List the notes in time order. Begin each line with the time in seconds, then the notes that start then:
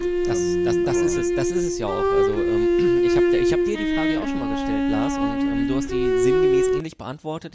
0.00 F4
1.86 G4
2.34 F4
3.74 D#4
4.23 C#4
5.89 F#4